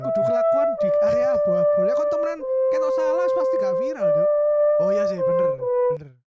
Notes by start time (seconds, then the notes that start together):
0.00 E5
0.78 D5
2.39 C5
3.99 D5
5.17 C5
5.58 B4